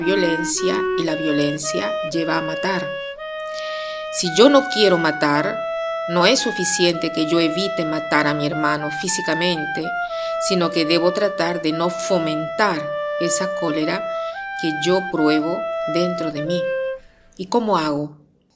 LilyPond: \new Staff \with { instrumentName = "clarinet" } { \time 4/4 \tempo 4 = 113 dis'4 fis'4 cis''4 dis''4 | cis''2 dis''2 | fis''2 e''2 | gis''4 e''2. |
f''8 g''8 a''4 g''8 f''8 e''4 | d''2 e''2 | d''2 e''4 g''4~ | g''8 f''8 e''4.~ e''16 d''16 c''4 | }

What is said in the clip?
violencia y la violencia lleva a matar. Si yo no quiero matar, no es suficiente que yo evite matar a mi hermano físicamente, sino que debo tratar de no fomentar esa cólera que yo pruebo dentro de mí. ¿Y cómo hago?